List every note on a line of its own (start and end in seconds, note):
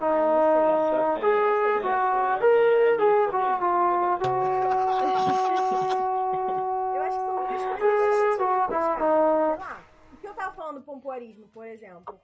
0.00 1.20 D#4
1.22 1.82 G#4
1.82 2.41 F#4
2.41 2.99 A#4
2.99 3.29 G#4
3.31 3.60 F#4
3.60 4.20 F4
4.20 7.79 F#4
7.79 8.38 G#4
8.38 8.68 F#4
8.71 8.99 E4
8.99 9.59 D#4